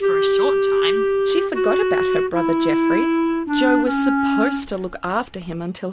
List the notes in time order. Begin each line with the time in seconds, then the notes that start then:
0.00 G4
1.52 F#4
2.32 E4
3.46 D4
3.85 C#4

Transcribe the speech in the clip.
for a short time. She forgot about her brother Geoffrey. Jo was supposed to look after him until